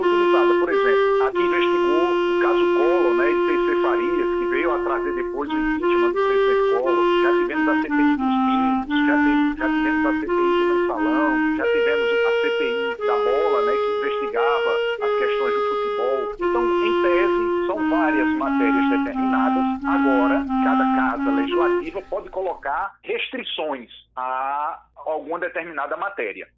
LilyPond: \new Staff \with { instrumentName = "clarinet" } { \time 4/4 \tempo 4 = 88 f'4 g'4 f'2~ | f'1 | dis'8 f'8 g'4 f'4 dis'8 d'8 | c'4 d'4 dis'4 f'4 |
dis'4 ais'2 gis'4~ | gis'4 ais'4 gis'2 | f'2 dis'4 cis'4 | c'4 cis'4 c'4 cis'8 f'8 | }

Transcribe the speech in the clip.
utilizada. Por exemplo, a que investigou o caso Collor, né, e PC Farias, que veio a trazer depois o impeachment do presidente Collor. Já tivemos a CPI dos bingos, já, te, já tivemos a CPI do mensalão, já tivemos a CPI da bola, né, que investigava as questões do futebol. Então, em tese, são várias matérias determinadas. Agora, cada casa legislativa pode colocar restrições a alguma determinada matéria.